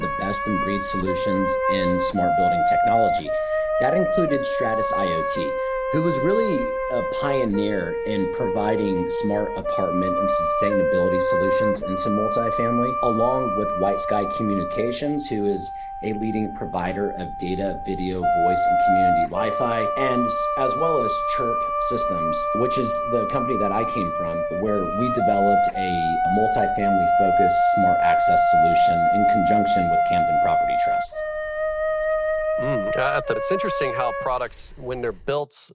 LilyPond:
\new Staff \with { instrumentName = "flute" } { \time 4/4 \tempo 4 = 56 cis''4 c''4 f''4 dis''4 | cis''4 c''2 ais'4~ | ais'4 d''4 c''4 d''4~ | d''2 g''2~ |
g''4 f''4 d''2~ | d''2. dis''8 f''8 | fis''4 f''2.~ | f''4 dis''2 cis''4 | }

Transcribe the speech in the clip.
the best in breed solutions in smart building technology. That included Stratis IoT who was really a pioneer in providing smart apartment and sustainability solutions into multifamily, along with WhiteSky Communications, who is a leading provider of data, video, voice, and community Wi Fi, and as well as Chirp Systems, which is the company that I came from, where we developed a, a multifamily focused smart access solution in conjunction with Camden Property Trust. Mm, the, it's interesting how products, when they're built